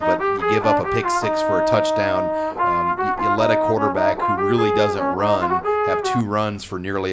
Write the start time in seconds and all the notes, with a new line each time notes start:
0.00 D#4
0.19 G4
0.41 G#4
0.63 D4
0.83 G4
1.04 F4
1.22 D#4
2.58 F4
2.97 F#4
3.18 F4
3.38 D#4
3.76 C#4
3.95 D#4
4.20 F4
4.37 G4
4.57 G#4
4.96 C#4
5.20 D#4
5.40 F4
5.50 F#4
5.64 G#4
6.03 F#4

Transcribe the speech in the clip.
but you give up a pick six for a touchdown. Um, you, you, let a quarterback who really doesn't run have two runs for nearly